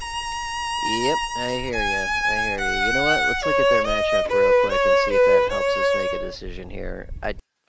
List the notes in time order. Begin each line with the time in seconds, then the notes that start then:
0.00 A#5
1.72 G#5
2.57 F#5
3.42 C#5
3.84 D#5
4.29 B4
4.69 C#5
5.10 B4
5.49 C#5